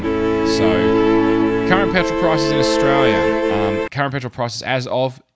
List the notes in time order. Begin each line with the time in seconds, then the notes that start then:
0.00 A2 C#4 E4 A4
1.92 A3 A4 C5
1.98 E4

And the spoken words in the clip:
So, current petrol prices in Australia, um, current petrol prices as of